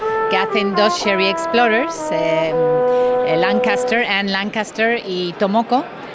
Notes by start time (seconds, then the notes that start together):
0.00 A4
0.48 G4
0.73 F4
1.03 E4
1.97 D#4
2.48 B3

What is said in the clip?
que hacen dos Sherry Explorers, em, eh, Lancaster, and Lancaster y Tomoko,